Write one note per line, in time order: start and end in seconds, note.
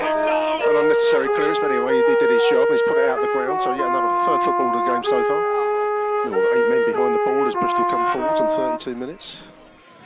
0.00 0.60 D#4
0.60 1.23 A#4
1.24 1.87 G#4
1.87 3.14 A#4
3.15 3.47 G#4
3.47 3.78 F#4
3.78 5.04 F4
5.04 6.30 G#4
6.31 6.94 A#4
6.94 7.54 G#4
7.54 8.17 F4
8.17 8.80 D#4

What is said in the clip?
An unnecessary clearance, but anyway, he did his job and he's put it out of the ground. So, yet another third football of the game so far. Mill eight men behind the ball as Bristol come forwards on 32 minutes.